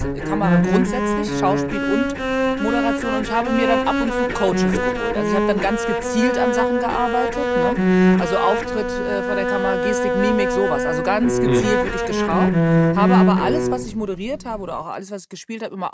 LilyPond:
\new Staff \with { instrumentName = "cello" } { \time 4/4 \tempo 4 = 139 cis8 dis8 f8 fis8 gis4 cis4 | cis'4 c'4 cis'4 c'8 ais8 | c'4 cis'8 b8 ais8 fis8 b8 ais8 | gis4 ais4 b2 |
ais4 b4 fis4 ais4 | b1~ | b2 b,4 b8 ais8 | gis8 fis8 e4 fis4 b,4 | }